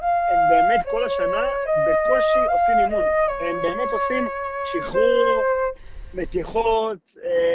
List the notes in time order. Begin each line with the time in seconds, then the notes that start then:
0.00 F5
0.84 C#5
1.66 D#5
2.47 F5
2.89 D#5
3.28 C#5
4.92 C5